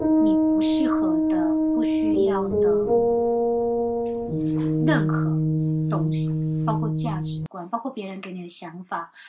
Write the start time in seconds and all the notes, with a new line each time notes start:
0.00 D#4
2.14 G3
2.50 G#3
2.87 A#3
4.28 D#3